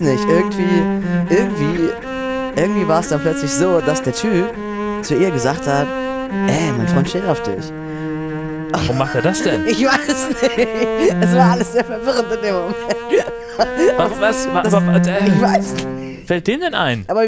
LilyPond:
\new Staff \with { instrumentName = "cello" } { \time 4/4 \tempo 4 = 119 gis4 g4 f8 g8 gis8 ais8 | c'4 gis4 cis'4. c'8 | ais4 gis4 ais4 c'4~ | c'8 g8 gis8 f8 ais4 dis4~ |
dis2 dis'4. d'8 | c'8 ais8 a4 f4 ais4~ | ais2. b4 | c'4 f4 g4 c4 | }